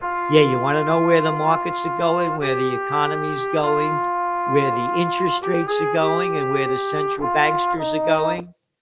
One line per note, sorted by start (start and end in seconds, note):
0.01 2.41 F4
2.41 3.61 G4
3.62 5.42 F4
5.42 5.67 G4
5.67 5.97 G#4
5.99 7.19 G4
7.21 7.78 F4
7.78 8.38 D#4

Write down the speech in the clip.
Yeah, you want to know where the markets are going, where the economy's going where the interest rates are going and where the central banksters are going.